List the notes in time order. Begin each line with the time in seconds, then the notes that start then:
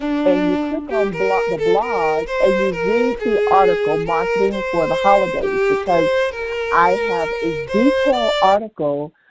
0.00 D4
0.89 G4
1.12 A#4
1.58 A4
1.81 A#4
2.26 C5
2.72 A#4
3.19 G#4
4.05 A#4
4.52 C5
5.41 G4
5.87 C5
6.31 A#4
7.68 C5
8.12 D5